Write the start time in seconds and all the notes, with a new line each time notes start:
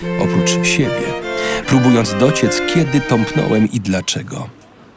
0.00 F3 F4 A4 C5
0.79 A#3 A#4 D5
1.03 D#5
1.22 A3 C5 F5
1.63 B3 D4 D5 G5
2.03 C4 G4 C5 D#5
2.42 D4 F4 F5
2.64 A#4
2.85 D#4 G5